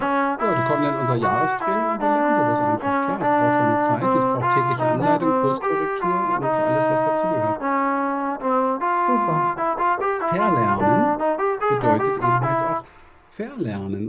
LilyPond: \new Staff \with { instrumentName = "trombone" } { \time 4/4 \tempo 4 = 150 cis'4 e'2 fis'4 | e'4 d'2 cis'4 | d'2 c'4 f'4 | dis'8 d'8 c'4 g'4 f'4 |
dis'2. cis'4~ | cis'4 c'4 f'2 | e'8 f'8 g'8 e'8 f'4 d'4 | dis'8 g'8 gis'8 d'8 g'8 f'8 e'4 | }